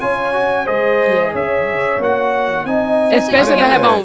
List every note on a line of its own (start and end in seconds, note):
0.00 0.67 C#4
0.00 0.33 F4
0.00 0.64 C#5
0.00 0.66 G#5
0.33 0.66 F#4
0.64 1.34 G#3
0.64 1.99 G#4
0.64 1.31 C5
0.64 1.33 D#5
1.32 1.98 C#4
1.32 2.65 C#5
1.32 2.02 E5
1.98 2.64 A#3
1.98 2.66 F#4
1.98 2.65 F#5
2.64 3.31 C4
2.64 3.32 D#4
2.64 3.32 D#5
2.64 3.98 G#5
3.32 3.98 C#4
3.32 3.98 F4
3.32 3.65 C#5
3.66 3.98 B4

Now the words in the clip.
stains. yeah. oh, okay. Yeah, Especially if I have a on